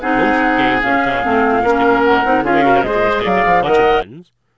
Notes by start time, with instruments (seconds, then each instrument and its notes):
0.00 bassoon C4, clarinet D#4, oboe G#4, flute F#5
0.82 clarinet C#4, bassoon C#4, flute F5
1.22 bassoon A3, clarinet C4
1.62 bassoon A#3, clarinet C#4, oboe A#4
2.04 flute F#5
2.24 bassoon C4, clarinet D#4
2.43 bassoon C#4, clarinet F4, oboe G#4, flute F5
2.61 clarinet F#4, oboe A#4
2.82 bassoon G#3, clarinet G#4, oboe C5, flute D#5
3.23 bassoon F#3, oboe D5, flute F5
3.46 bassoon F3
3.62 bassoon D#3, clarinet A#4, oboe D#5, flute F#5